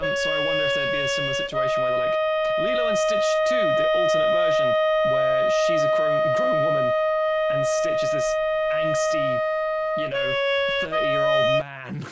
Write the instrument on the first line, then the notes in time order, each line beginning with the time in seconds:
clarinet
0.01 C#5
1.52 D#5
10.12 C#5
10.90 D#5